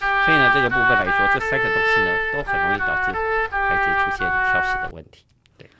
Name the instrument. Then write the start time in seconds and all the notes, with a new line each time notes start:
oboe
0.01 G4
0.70 F#4
1.05 G4
1.39 A4
2.46 G4
2.78 F#4
3.13 A4
3.51 G4
4.18 F#4